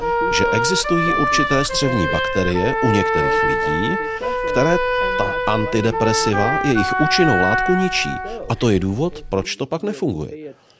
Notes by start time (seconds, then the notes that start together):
0.00 A#4
0.83 D5
1.68 C5
2.54 A4
4.21 B4
5.91 A4
6.31 G4
6.74 F#4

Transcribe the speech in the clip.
že existují určité střevní bakterie u některých lidí, které ta antidepresiva jejich účinnou látku ničí. A to je důvod, proč to pak nefunguje.